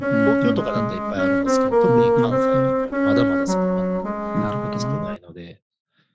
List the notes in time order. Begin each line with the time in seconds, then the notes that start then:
0.01 C#4
0.55 G#3
1.16 C#4
1.45 C4
1.70 A#3
2.29 C4
2.91 C#4
3.46 F#3
4.03 G#3